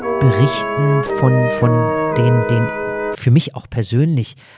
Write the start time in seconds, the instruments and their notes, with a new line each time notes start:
0.00 tuba A#3, trombone E4, horn G4, trumpet C#5
0.54 tuba G#3, horn G#4
1.05 tuba G3, trombone D#4, horn A#4, trumpet D#5
1.60 tuba D#3, trumpet C#5
2.10 tuba G#3, trumpet B4
2.66 horn G#4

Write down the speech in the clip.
berichten von von den den für mich auch persönlich